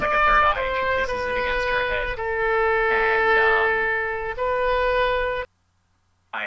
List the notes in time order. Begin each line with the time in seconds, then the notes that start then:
0.00 D5
0.55 C5
1.07 B4
2.17 A4
4.36 B4